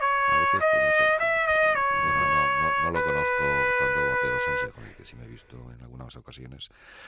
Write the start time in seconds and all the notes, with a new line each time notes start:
0.00 C#5
0.60 D#5
1.19 E5
1.47 D#5
1.75 C#5
2.94 B4